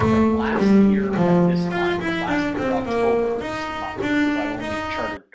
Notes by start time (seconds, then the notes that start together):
0.00 A3
0.58 G3
1.16 F3
1.71 F4
2.01 E4
2.27 D4
2.58 C4
2.85 A#3
3.41 D#4
4.02 D4
4.60 D#4